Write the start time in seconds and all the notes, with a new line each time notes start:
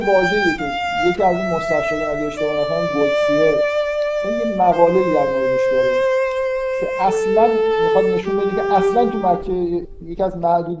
0.00 G5
0.58 F5
1.18 E5
2.36 D5
4.72 C5
7.05 A4
8.24 G4